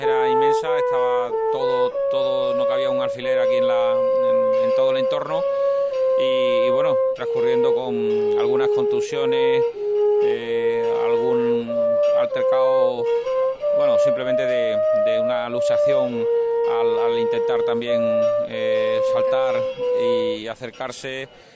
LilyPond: \new Staff \with { instrumentName = "horn" } { \time 4/4 \tempo 4 = 94 a'4 b'4 a'8 b'8 cis''4~ | cis''4 c''2.~ | c''16 cis''4 c''2 ais'8.~ | ais'16 gis'2 ais'4 gis'8.~ |
gis'16 ais'2 d''4 c''8.~ | c''16 ais'8 c''8 d''4 dis''4.~ dis''16~ | dis''16 d''4 ais'2~ ais'8. | d''4 c''2 b'4 | }